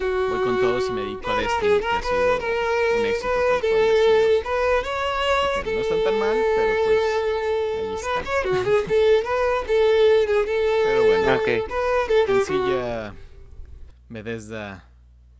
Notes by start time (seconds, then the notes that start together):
0.00 F#4
1.23 B4
1.42 A#4
1.61 G#4
1.81 A#4
2.03 B4
2.39 A#4
3.21 B4
3.61 A4
4.44 B4
4.83 C#5
5.64 A4
8.02 B4
8.25 C#5
8.44 F#4
8.64 G#4
8.88 A4
9.24 B4
9.67 A4
10.27 G#4
10.46 A4
11.69 B4
12.08 A4
12.27 G4
12.48 F#4